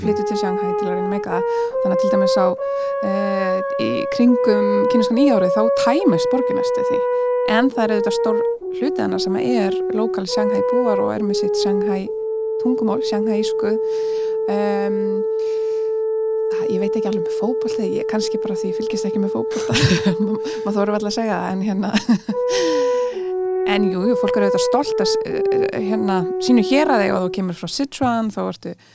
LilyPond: \new Staff \with { instrumentName = "horn" } { \time 4/4 \tempo 4 = 70 gis'4. ais'8 c''4 cis''4~ | cis''4 b'4 cis''4 b'4~ | b'4 ais'4 fis'2 | b'4 gis'4 a'2~ |
a'1~ | a'1~ | a'2 b'4 fis'4 | b'4 a'8 g'8 fis'2 | }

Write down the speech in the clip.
flytur til Shanghai til að reyna að meika það. Þannig að til dæmis á e, í kringum kynneska nýjárið þá tæmist borginæstu því. En það er auðvitað stór hlutið hennar sem er lokal Shanghai búar og er með sitt Shanghai tungumál, Shanghai ísku. Um, ég veit ekki alveg með ég kannski bara því ég fylgist ekki með fótbolta maður þóru alltaf að segja það en hérna en jú, jú, fólk eru auðvitað stolt að hérna, sínu hér að þig og þú kemur frá Sichuan, þá ertu